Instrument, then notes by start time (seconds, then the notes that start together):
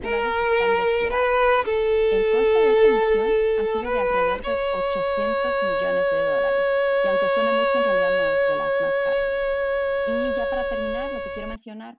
violin
0.03 A#4
1.09 B4
1.65 A4
3.84 B4
4.43 C#5